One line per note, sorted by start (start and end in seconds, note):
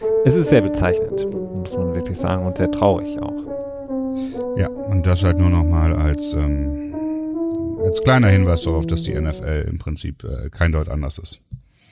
0.01 0.44 A3
0.45 0.84 D4
0.84 1.06 A3
1.10 1.31 G3
1.32 1.71 F#3
1.71 2.14 B3
2.17 2.56 C#4
2.56 3.43 D4
3.46 3.87 C#4
3.87 4.30 C4
4.34 4.75 B3
4.75 5.18 C#4
5.19 6.91 D4
6.92 7.34 D#4
7.34 7.77 E4
7.77 8.20 A3
8.22 8.62 B3
8.62 9.05 E3
9.07 9.48 F#3